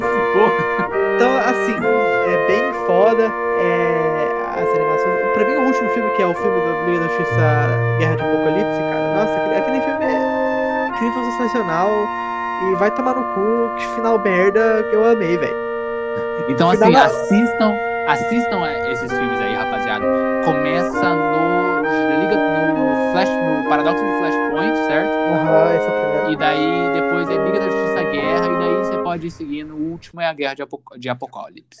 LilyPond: <<
  \new Staff \with { instrumentName = "trumpet" } { \time 4/4 \tempo 4 = 66 d''4 dis''4 f''8 dis''8 d''4~ | d''4 c''2 d''4~ | d''4 g''2 a''4 | ais''2 d''2~ |
d''2. f''4~ | f''4 g''4 dis''4 f''4 | g''4 gis''2 g''4 | fis''4 f''4 dis''2 | }
  \new Staff \with { instrumentName = "horn" } { \time 4/4 ais'2 c''4 ais'4~ | ais'4 c''2 ais'4~ | ais'2. c''4 | d''1~ |
d''1~ | d''2 c''4 ais'4~ | ais'4 c''4 ais'2 | c''4 gis'4 ais'4 gis'4 | }
  \new Staff \with { instrumentName = "trombone" } { \time 4/4 f'4 g'4 f'2~ | f'1~ | f'4 dis'2. | f'1 |
ais'1~ | ais'4 g'2 f'4 | dis'2 f'4 dis'4~ | dis'4 cis'2 c'4 | }
  \new Staff \with { instrumentName = "tuba" } { \time 4/4 ais4 g4 a4 ais4~ | ais4 a2 ais4 | ais,4 dis4 dis'8 cis'8 c'4 | ais1~ |
ais1~ | ais4 b4 c'4 d'4 | dis'8 d'8 c'4 d'4 dis'4 | gis4 cis'4 g4 gis4 | }
>>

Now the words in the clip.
Porra. Então, assim, é bem foda é, as animações. Pra mim, o último filme, que é o filme do Liga da Justiça Guerra de Apocalipse, cara, nossa, aquele, aquele filme é incrível, sensacional. E vai tomar no cu, que final merda que eu amei, velho. Então, assim, assistam, assistam esses filmes aí, rapaziada começa no liga no Flash no paradoxo de Flashpoint, certo? Aham, uhum, esse é o primeiro. E daí depois é Liga da Justiça Guerra e daí você pode ir seguindo. O último é a Guerra de, Apoc de Apocalipse.